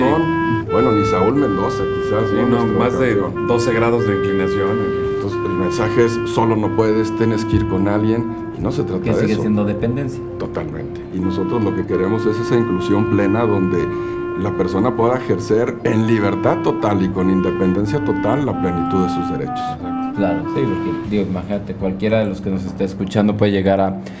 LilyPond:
\new Staff \with { instrumentName = "clarinet" } { \time 4/4 \tempo 4 = 91 e'4 a'4 g'2~ | g'4 f'4 g'2 | f'2 e'2~ | e'4 f'2.~ |
f'4 e'4 f'2~ | f'1 | e'2 f'4 d'4 | c'4. b8 c'8 d'8 e'4 | }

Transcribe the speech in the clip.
son, bueno, ni Saúl Mendoza quizás, Sí, ¿no? más de campeón. 12 grados de inclinación. Entonces el mensaje es, solo no puedes, tienes que ir con alguien y no se trata Que de sigue eso. siendo dependencia. Totalmente. Y nosotros lo que queremos es esa inclusión plena donde la persona pueda ejercer en libertad total y con independencia total la plenitud de sus derechos. Claro, sí, porque digo, imagínate, cualquiera de los que nos esté escuchando puede llegar a,